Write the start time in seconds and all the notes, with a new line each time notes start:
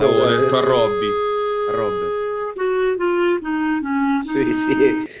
0.01 G#4
2.56 F#4
2.97 F4
3.41 D#4
3.81 C#4
4.24 D#4